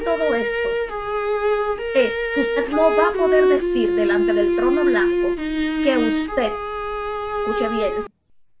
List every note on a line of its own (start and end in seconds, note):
0.00 0.89 A#4
0.89 1.77 G#4
1.77 2.67 A#4
2.71 3.14 G#4
3.14 3.59 F#4
3.59 5.37 F4
5.37 6.26 D#4
6.27 8.06 G#4